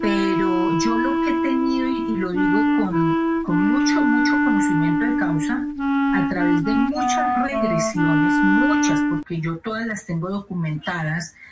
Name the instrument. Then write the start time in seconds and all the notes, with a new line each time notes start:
clarinet
0.00 E4
2.32 D4
2.88 E4
3.45 D4
5.75 C#4
6.35 D4
6.61 C#4
6.92 B3
7.49 A3
7.94 D4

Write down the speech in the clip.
Pero yo lo que he tenido, y, lo digo con, con mucho, mucho conocimiento de causa, a través de muchas regresiones, muchas, porque yo todas las tengo documentadas,